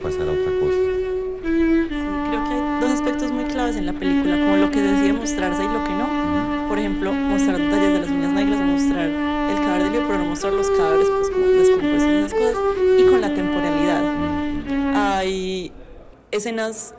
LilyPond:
\new Staff \with { instrumentName = "viola" } { \time 4/4 \tempo 4 = 127 fis'2. e'4 | d'1~ | d'8 cis'8 d'4 cis'4 d'4~ | d'2. cis'4 |
d'4 cis'2 d'4~ | d'2 g'2 | fis'4 d'4 a'8 g'8 fis'4 | d'2. cis'4 | }